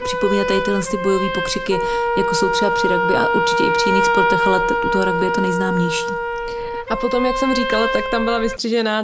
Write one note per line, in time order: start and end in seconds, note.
0.00 0.85 B4
0.85 1.69 C5
1.69 6.84 A#4
6.86 8.57 C5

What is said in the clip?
připomínat tady tyhle ty bojové pokřiky, jako jsou třeba při rugby a určitě i při jiných sportech, ale u toho rugby je to nejznámější. A potom, jak jsem říkala, tak tam byla vystřižená